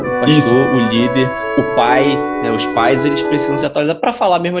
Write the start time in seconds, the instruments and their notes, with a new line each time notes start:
0.00 tuba B3, trombone F#4, horn B4, trumpet D5
0.92 tuba C#4, trombone E4, trumpet C#5
1.40 horn A4
1.85 tuba D4, trombone F#4, trumpet B4
2.31 horn G#4
2.53 horn F#4
2.73 trombone E4, tuba E4, horn G#4
3.22 trombone D4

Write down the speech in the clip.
O pastor, Isso. o líder, o pai, né, os pais, eles precisam se atualizar para falar a mesma